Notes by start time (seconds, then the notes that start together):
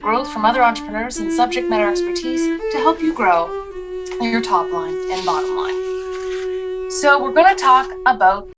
0.01 D4
1.15 E4
1.48 F4
2.22 E4
2.59 A4
2.98 E4
3.16 F#4
3.34 G4
3.70 F#4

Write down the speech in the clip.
growth from other entrepreneurs and subject matter expertise to help you grow your top line and bottom line. So, we're going to talk about